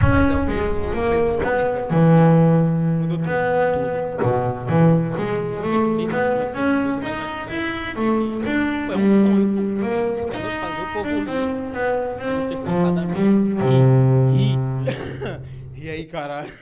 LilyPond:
\new Staff \with { instrumentName = "double bass" } { \time 4/4 \tempo 4 = 128 cis'4 gis4 ais4 b4 | e2. b4~ | b4 b,4 e4 gis4 | a4 b4 cis'4 dis'4 |
e'4 a4 d'4 g4~ | g4 ais4 dis'4. d'8 | c'4 b4 c'4 f4 | g4 c2. | }